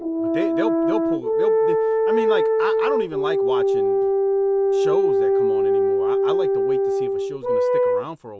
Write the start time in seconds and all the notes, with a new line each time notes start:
0.00 E4
1.22 A4
3.11 G4
7.42 B4